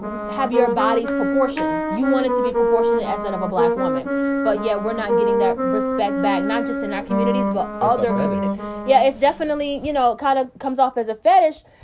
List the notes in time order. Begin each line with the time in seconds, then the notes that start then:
0.00 G#3
0.51 A#3
0.75 C4
1.02 C#4
1.55 D#4
2.00 C#4
2.25 B3
2.53 A#3
3.01 G#3
3.56 A#3
3.75 C4
4.04 C#4
4.54 G#3
5.07 A#3
5.55 C4
6.03 C#4
7.08 G3
7.56 G#3
8.06 G3
8.56 G#3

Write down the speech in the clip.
have your body's proportions. You want it to be proportionate as that of a black woman. But yeah, we're not getting that respect back, not just in our communities, but a other communities. Yeah, it's definitely, you know, kind of comes off as a fetish.